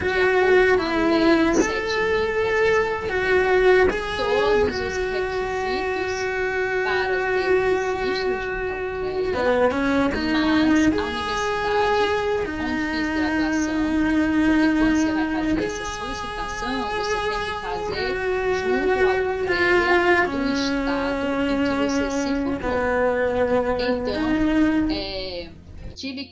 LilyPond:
\new Staff \with { instrumentName = "cello" } { \time 4/4 \tempo 4 = 77 fis'4 e'4 a'2 | fis'4 gis'4 fis'2~ | fis'1 | b8 cis'8 dis'4 gis'2 |
dis'1 | gis'2. fis'4~ | fis'4 f'4 cis'2~ | cis'4 b2 dis'4 | }